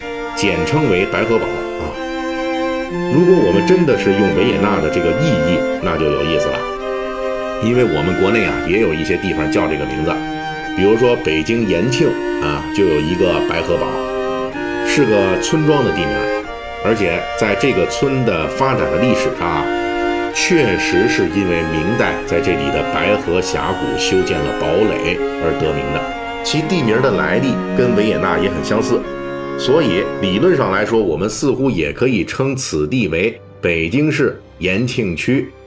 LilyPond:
<<
  \new Staff \with { instrumentName = "violin" } { \time 4/4 \tempo 4 = 62 f''2 g''4 a''4 | g''8 f''4. d''4 dis''4 | f''4 g''2. | ais''2. gis''4 |
g''4 f''2 dis''4 | f''4 g''4 gis''4 f''4 | fis''2 f''2 | dis''2 cis''2 | }
  \new Staff \with { instrumentName = "violin" } { \time 4/4 ais'4 c''2. | b'4 c''4 d''4 c''4 | ais'1~ | ais'2 dis''4 ais'4~ |
ais'8 c''8 d''2 c''4 | ais'2 gis'2 | ais'4 gis'2 ais'4~ | ais'4 gis'8 fis'8 f'2 | }
  \new Staff \with { instrumentName = "viola" } { \time 4/4 d'4 f'4 e'4 f'8 e'8 | d'4 c'4 g'2 | f'4 dis'2. | f'4 dis'8 f'8 g'4 f'4 |
g'8 gis'8 ais'2 g'4 | f'4 dis'2 cis'4~ | cis'4 dis'4 cis'2~ | cis'4 c'4 gis2 | }
  \new Staff \with { instrumentName = "cello" } { \time 4/4 ais4 a4 c'4 f4 | g4 a4 b4 c'4 | d'4 dis'4 dis4 dis'4 | d'4 dis'4 c'4 d'8 dis'8~ |
dis'4 ais2 c'4 | d'4 dis'4 c'4 cis'8 c'8 | ais4 c'4 cis'8 c'8 ais8 gis8 | fis4 gis4 cis2 | }
>>